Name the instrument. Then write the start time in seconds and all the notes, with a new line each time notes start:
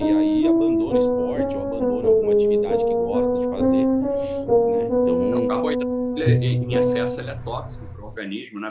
tuba
0.00 D#4
0.42 E4
0.90 B3
1.36 C#4
1.79 B3
2.03 A3
2.22 G#3
2.69 A#3
3.12 B3
3.59 C4
4.01 C#4
4.48 A#3
4.89 B3
6.25 B2
6.72 B3